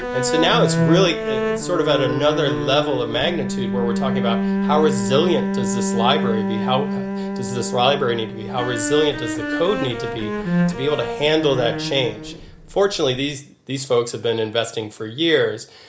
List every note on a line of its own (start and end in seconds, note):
0.00 0.51 B3
0.51 1.05 E3
1.08 1.59 A3
1.59 3.20 D3
3.22 8.57 G3
8.57 9.10 D4
9.12 9.38 D#4
9.38 9.65 D4
9.66 9.90 C4
9.90 10.17 A#3
10.20 10.44 G#3
10.44 10.71 F3
10.71 11.25 A#3
11.25 12.32 D#3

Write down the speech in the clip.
And so now it's really it's sort of at another level of magnitude where we're talking about how resilient does this library be? How does this library need to be? How resilient does the code need to be to be able to handle that change? Fortunately, these these folks have been investing for years,